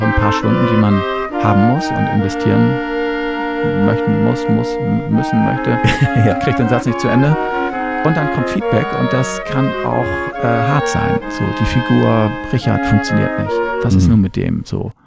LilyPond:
<<
  \new Staff \with { instrumentName = "flute" } { \time 4/4 \tempo 4 = 138 c''4 d''4 dis''4 f''4 | g''4 f''2.~ | f''2.~ f''8. g''16~ | g''8. gis''4 f''4. fis''8 gis''16~ |
gis''8. fis''2 f''8 dis''8 f''16~ | f''16 fis''8 dis''2 cis''4 f''16~ | f''8. g''4 gis''2~ gis''16~ | gis''4 f''4 dis''4 cis''4 | }
  \new Staff \with { instrumentName = "oboe" } { \time 4/4 g'8 a'8 b'4 c''4 ais'4~ | ais'1~ | ais'1~ | ais'8. gis'2 cis''8 c''8 cis''16~ |
cis''8 c''16 ais'4 gis'2 cis''16~ | cis''4.~ cis''16 c''4 gis'4 cis''16~ | cis''4.~ cis''16 c''2~ c''16~ | c''4 gis'2 ais'4 | }
  \new Staff \with { instrumentName = "clarinet" } { \time 4/4 dis'4 f'4 g'4 f'4 | dis'4 d'2.~ | d'2.~ d'8. dis'16~ | dis'4.~ dis'16 cis'8 c'8 cis'8 dis'8 f'16~ |
f'8. fis'8 f'8 dis'4 f'4 ais'16~ | ais'4.~ ais'16 gis'8 fis'8 f'4 gis'16~ | gis'8. ais'4 dis'2~ dis'16~ | dis'4 cis'4 dis'4 f'8 fis'8 | }
  \new Staff \with { instrumentName = "bassoon" } { \time 4/4 c'2. d'4 | dis'4 ais2.~ | ais2.~ ais8. dis'16~ | dis'8. c'4 cis'2 cis16~ |
cis8. dis'8 cis'8 c'4 cis'8 c'8 ais16~ | ais16 gis8 fis4 gis4 cis4 cis'16~ | cis'8 c'16 ais4 gis2~ gis16~ | gis4 cis'4 c'4 ais4 | }
>>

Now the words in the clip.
ein paar Stunden, die man haben muss und investieren möchten muss, muss, müssen möchte, ja. kriegt den Satz nicht zu Ende. Und dann kommt Feedback und das kann auch äh, hart sein. So, die Figur Richard funktioniert nicht. Was mhm. ist nun mit dem? So,